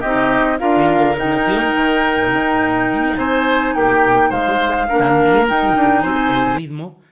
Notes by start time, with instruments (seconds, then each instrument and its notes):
0.00 bassoon C4, clarinet D#4, oboe G4, flute D#5
0.58 bassoon D4, clarinet F4, oboe A#4, flute F5
1.15 clarinet D#4, bassoon D#4, flute G5
1.75 bassoon D#3
2.33 bassoon D#4
3.17 bassoon C4, oboe C5, flute G#5
3.74 bassoon A#3, oboe G4, flute G5
4.29 bassoon G#3, oboe C5, flute F5
4.88 bassoon A#3, clarinet D4, oboe A#4
5.47 clarinet D#4, bassoon D#4, flute G5
5.76 bassoon D4
6.01 bassoon C4, oboe C5, flute G#5